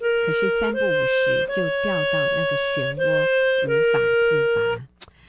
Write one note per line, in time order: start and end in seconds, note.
0.00 0.73 A#4
0.73 1.47 C5
1.47 2.96 C#5
2.96 3.67 C5
3.67 4.78 A#4